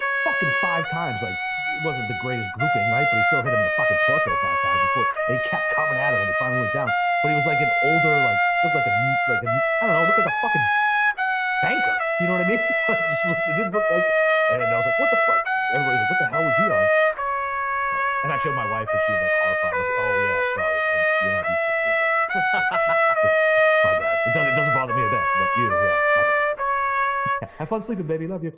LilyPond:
\new Staff \with { instrumentName = "trumpet" } { \time 4/4 \tempo 4 = 70 cis''4 fis''2 f''4 | dis''4 cis''4 dis''2 | f''2. e''4 | gis''4 fis''4 e''2 |
dis''4 e''4 fis''4 e''8 dis''8 | cis''2 dis''4 b'4 | dis''4 e''4 fis''8 e''8 dis''4 | e''4 cis''4 d''4 cis''4 | }